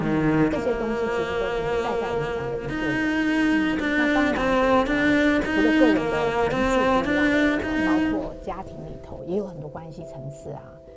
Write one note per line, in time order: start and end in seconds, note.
0.00 0.52 D#3
0.52 2.69 A#3
2.69 3.78 D#4
3.80 4.34 D4
4.36 4.86 C4
4.86 5.40 D4
5.45 5.96 D#4
5.96 6.51 A#3
6.51 7.04 C4
7.04 7.58 D4
7.62 8.17 D#4